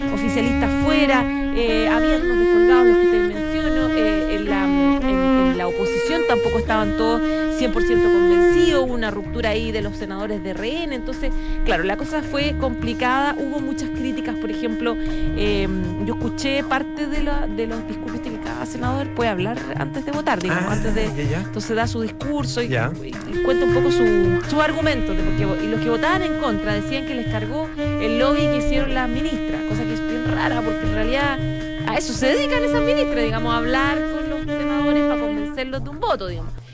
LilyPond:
\new Staff \with { instrumentName = "viola" } { \time 4/4 \tempo 4 = 54 cis'4. dis'8 f'4 dis'4 | cis'8 c'8 ais'4 dis'4 f'4 | dis'1~ | dis'1~ |
dis'1~ | dis'4 f'4 dis'2~ | dis'4 d'4 dis'2~ | dis'4 d'4 dis'4 d'4 | }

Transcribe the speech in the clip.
oficialistas fuera, eh, habían unos descolgados, los que te menciono. eh, en, la, en, en la oposición tampoco estaban todos 100% convencidos. Hubo una ruptura ahí de los senadores de RN. Entonces, claro, la cosa fue complicada. Hubo muchas críticas, por ejemplo, yo escuché parte de, la- de los discursos que cada senador puede hablar antes de votar, digamos, Ah, antes de. ya, ya. Entonces da su discurso y, Ya. y- y cuenta un poco su, su argumento. De porque, y los que votaban en contra decían que les cargó el lobby que hicieron las ministras, cosa que es bien rara porque en realidad a eso se dedican esas ministras, digamos, a hablar con los senadores para convencerlos de un voto, digamos.